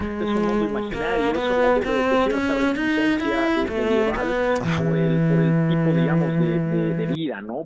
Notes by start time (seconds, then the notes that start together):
0.00 G#3
0.93 A#3
1.35 B3
1.84 C4
2.30 C#4
2.75 D#4
3.19 E4
3.68 A3
4.16 B3
4.63 E3